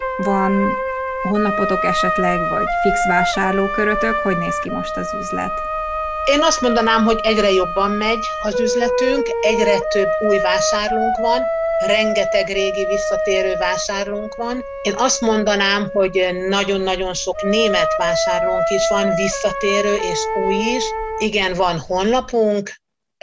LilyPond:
\new Staff \with { instrumentName = "flute" } { \time 4/4 \tempo 4 = 90 c''2 dis''2 | f''4 d''2 dis''4~ | dis''1~ | dis''8. b'4 ais'4 dis''4~ dis''16~ |
dis''16 fis''8 e''2 dis''4~ dis''16~ | dis''8. cis''2.~ cis''16~ | cis''2 dis''4 e''4~ | e''4 cis''4 a'2 | }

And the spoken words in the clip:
Van honlapotok esetleg, vagy fix vásárlókörötök, hogy néz ki most az üzlet? Én azt mondanám, hogy egyre jobban megy az üzletünk, egyre több új vásárlónk van, rengeteg régi visszatérő vásárlónk van. Én azt mondanám, hogy nagyon-nagyon sok német vásárlónk is van, visszatérő és új is. Igen, van honlapunk,